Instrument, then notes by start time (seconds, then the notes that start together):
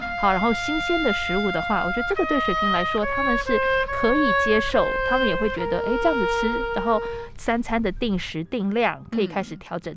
oboe
0.00 F5
2.15 D#5
3.01 C#5
3.45 C5
3.86 C#5
4.72 C5
5.58 A#4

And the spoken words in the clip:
好，然后新鲜的食物的话，我觉得这个对水平来说，他们是可以接受，他们也会觉得，哎，这样子吃，然后三餐的定时定量，可以开始调整。